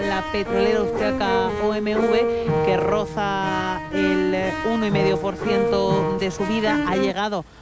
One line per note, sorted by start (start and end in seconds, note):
0.00 0.46 D#4
0.46 0.95 A#3
0.99 1.23 C4
1.23 1.46 A#3
1.46 1.96 G#3
1.99 2.47 A#3
2.47 3.42 D#3
3.42 3.91 D#4
3.91 4.40 D4
4.44 4.91 D#4
4.91 5.40 D#3
5.45 5.90 A#3
5.90 6.38 D#3
6.38 6.63 D#4
6.65 6.90 D4
6.90 7.11 C4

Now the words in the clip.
la petrolera austriaca OMV, que roza el 1,5% de subida. Ha llegado